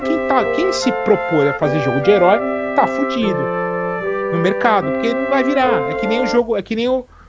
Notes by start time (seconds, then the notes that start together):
0.00 C4 G4 C5 E5
0.42 A#3
0.80 A3 A4 F5
1.60 B3 G4 D5 G5
2.03 F5
2.40 C4 E5
2.79 C5
3.21 F3 A4 D5
3.99 G3 G4 B4
4.80 C4 C5 E5
5.59 A3 C4 F5
6.00 D4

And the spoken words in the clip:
Quem, tá, quem se propõe a fazer jogo de herói tá fudido no mercado, porque não vai virar. É que nem o jogo, é que nem o,